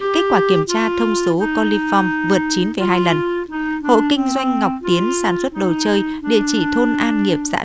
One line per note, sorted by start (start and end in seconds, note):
0.00 0.66 G4
0.66 1.35 F4
1.37 2.75 D#4
2.77 3.46 F4
3.47 3.80 D#4
3.80 4.13 D4
4.13 4.80 C4
4.80 5.49 F4
5.51 6.20 D#4
6.20 7.58 D4